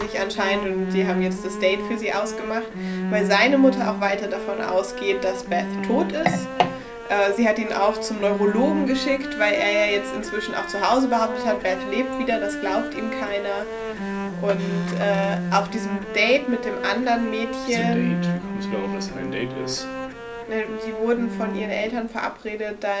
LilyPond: \new Staff \with { instrumentName = "cello" } { \time 4/4 \tempo 4 = 88 a8 gis8 fis4 gis4 a4 | fis4 g4 a4 b4 | g4 c'4 ais4 a4 | g4 c'8 d'8 e'8 c'8 f'4 |
b4 c'4 d'4 c'8 ais8 | a8 g8 f2 g8 a8 | b4 c'4 f4 g4 | c4 c'8 ais8 a4 g4 | }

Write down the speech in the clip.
sich anscheinend und die haben jetzt das Date für sie ausgemacht, weil seine Mutter auch weiter davon ausgeht, dass Beth tot ist. Äh, Sie hat ihn auch zum Neurologen geschickt, weil er ja jetzt inzwischen auch zu Hause behauptet hat, Beth lebt wieder, das glaubt ihm keiner. Und äh, auf diesem Date mit dem anderen Mädchen. Date? Wie kommst du darauf, dass es ein Date ist? Ne, Die wurden von ihren Eltern verabredet, da